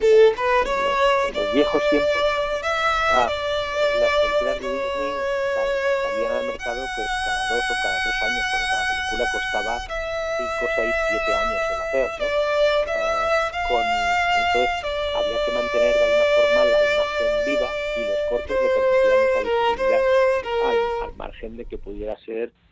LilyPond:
\new Staff \with { instrumentName = "violin" } { \time 4/4 \tempo 4 = 91 a'8 b'8 cis''4 d''2 | e''4 d''2 cis''4~ | cis''2 fis''2~ | fis''2. e''4~ |
e''2~ e''8 d''4 e''8~ | e''8 f''2 d''4.~ | d''1 | c''4. ais'8 c''4 ais'4 | }